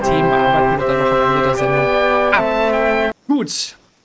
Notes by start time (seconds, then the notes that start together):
0.00 C3 E4 G4 C5
0.78 C4 G4 C5 E5
1.56 B3 D5 G5
2.34 A3 C4 E5 A5
2.72 G5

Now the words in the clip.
Themen arbeiten wir dann noch am Ende der Sendung ab. Gut,